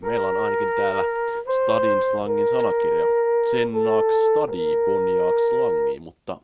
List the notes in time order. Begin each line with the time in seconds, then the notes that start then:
0.02 A#4
1.46 C5
2.26 A#4
3.73 A4
4.48 A#4